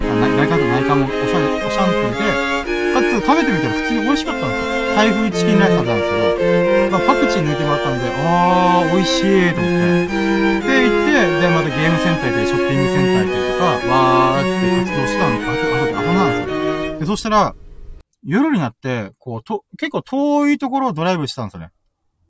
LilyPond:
<<
  \new Staff \with { instrumentName = "violin" } { \time 4/4 \tempo 4 = 113 gis'2 dis''2 | f''4 gis''4 g''2 | f''2 dis''4 d''4 | c''4 f''4 g''2~ |
g''2 gis''4 g''4 | f''4 g''4 gis''2 | ais''4 gis''2 ais''4 | gis''4 fis''4 f''4 dis''4 | }
  \new Staff \with { instrumentName = "violin" } { \time 4/4 dis'4 f'8 g'8 gis'4 c''4 | cis''4 ais'2. | c''2 a'4 ais'4 | a'8 ais'8 c''4 d''4 c''4~ |
c''2. ais'4 | gis'4 cis''4 dis''4 cis''4~ | cis''4 dis''4 cis''2 | b'4 ais'4 gis'4 fis'4 | }
  \new Staff \with { instrumentName = "viola" } { \time 4/4 c'4 cis'4 dis'4 gis'4~ | gis'4 f'4 dis'2 | c'2 f'2~ | f'1 |
e'2 f'4 e'4 | f'2 dis'4 f'4 | fis'2 f'4 fis'8 f'8 | dis'2 d'4 dis'4 | }
  \new Staff \with { instrumentName = "cello" } { \time 4/4 gis4 cis'4 c'4 gis4 | cis'4 d'4 dis'2 | a2 f4 ais4 | f8 g8 a4 ais4 c'4~ |
c'2 f4 g4 | gis4 ais4 c'4 cis'4 | fis4 b4 cis'4 fis4 | gis4 ais4 ais,4 dis4 | }
>>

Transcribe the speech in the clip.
あ外観と内観もおしゃれ、オシャンティーで、かつ食べてみたら普通に美味しかったんですよ。台風チキンライス食べたんですけど、まあ、パクチー抜いてもらったんで、あー、美味しいと思って。って言って、で、またゲームセンター行ったり、ショッピングセンター行ったりとか、わーって活動してたん、あとで遊んだんですよ。で、そしたら、夜になって、こう、と、結構遠いところをドライブしてたんですよね。